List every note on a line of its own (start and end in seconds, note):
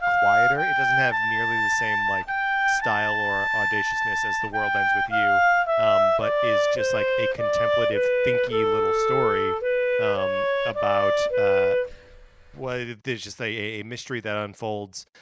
0.00 0.56 F5
0.56 1.11 G5
1.11 2.24 A5
2.27 2.80 G5
2.80 4.50 A5
4.52 5.08 G5
5.10 5.66 F5
5.66 6.20 E5
6.20 6.76 D5
6.76 7.33 C5
7.37 7.92 D5
7.92 8.49 B4
8.50 9.61 A4
9.61 10.16 B4
10.16 10.73 C#5
10.74 11.30 D5
11.30 11.86 B4